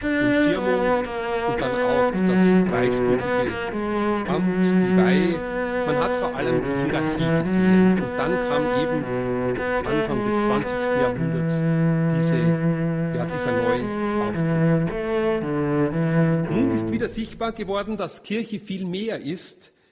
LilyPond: \new Staff \with { instrumentName = "cello" } { \time 4/4 \tempo 4 = 113 d'4 b4 ais4 b4 | fis4 b,4 b8 ais8 gis4 | fis2 b2 | b,8 cis8 dis8 e8 fis4 b4~ |
b4 b,4 b8 a8 gis4 | b4 e2.~ | e4 b4 gis4 e4 | a4 d4 e4 a,4 | }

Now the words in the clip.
und Firmung und dann auch das dreistufige Amt, die Weihe. Man hat vor allem die Hierarchie gesehen. Und dann kam eben Anfang des 20. Jahrhunderts diese, ja, dieser neue Aufbruch. Nun ist wieder sichtbar geworden, dass Kirche viel mehr ist,